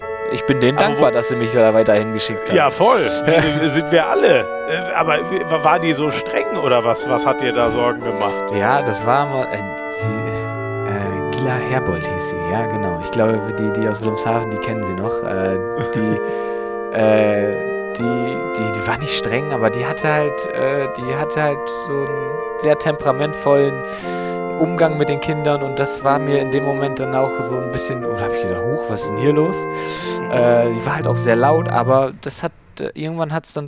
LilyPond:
<<
  \new Staff \with { instrumentName = "trumpet" } { \time 4/4 \tempo 4 = 60 e''2. fis''4~ | fis''4 d''4 e''4 fis''4 | e''8 fis''16 g''16 e''2 d''4~ | d''4 ais'4 c''4 d''4~ |
d''4 dis''4 f''4 dis''4~ | dis''4 d''2 dis''4 | f''2 dis''4 f''8 dis''8 | d''4 c''2 d''4 | }
  \new Staff \with { instrumentName = "horn" } { \time 4/4 cis''2. d''4 | cis''4 b'4 a'2 | b'4 a'4. g'8 fis'4 | a'4 g'4 f'2~ |
f'4 g'4 f'4 ais'4 | c''4 ais'2. | a'4 ais'8 gis'8 g'4 f'4~ | f'4 g'4 f'2 | }
  \new Staff \with { instrumentName = "trombone" } { \time 4/4 a'1 | fis'2 e'4 d'8 cis'8 | d'2 cis'4 a4 | d'4. dis'8 d'8 c'8 ais4~ |
ais2 c'4 g'4 | f'2. g'4 | c'4 d'4 dis'4 c'4 | ais2 a4 f4 | }
  \new Staff \with { instrumentName = "tuba" } { \time 4/4 a2. d'4 | ais4 b4 cis'4 d'4 | g4 a4 a,4 d4 | fis4 g4 a4 ais4 |
gis4 g4 a4 g4 | a4 ais4 a4 g4 | f4 ais4 c'4 a4 | ais4 dis4 f4 ais,4 | }
>>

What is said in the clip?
ich bin denen dankbar, wo, dass sie mich da weiterhin geschickt haben. Ja, voll. sind wir alle. Äh, aber war die so streng oder was? Was hat dir da Sorgen gemacht? Ja, das war mal. Äh, sie, äh, Gila Herbold hieß sie, ja, genau. Ich glaube, die, die aus Wilhelmshaven, die kennen sie noch. Äh, die, äh, die, die, die war nicht streng, aber die hatte halt, äh, die hatte halt so einen sehr temperamentvollen Umgang mit den Kindern und das war mir in dem Moment dann auch so ein bisschen, und da habe ich gedacht, huch, was ist denn hier los? Mhm. Äh, die war halt auch sehr laut, aber das hat äh, irgendwann hat es dann